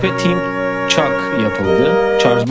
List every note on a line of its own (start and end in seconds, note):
0.00 1.63 F#3
0.00 1.62 C#4
0.00 2.44 A#4
0.00 1.63 C#5
1.63 2.44 G3
1.63 2.44 A#3
1.63 2.44 D#5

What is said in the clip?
ve Team Chuck yapıldı. Charles